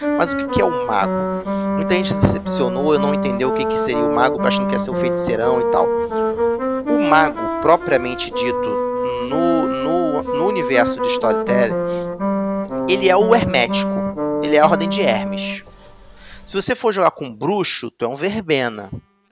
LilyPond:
\new Staff \with { instrumentName = "bassoon" } { \time 4/4 \tempo 4 = 123 d'8 cis'8 b4 fis4 g4~ | g4 fis4 g4 a4 | d4 g4 f4 ais4~ | ais8 a8 ais8 c'8 d'4 e'4 |
f'4 b2 c'4~ | c'4 b4 c'8 b8 a8 g8 | f4 g4 c4 fis4 | g4 d4 g2 | }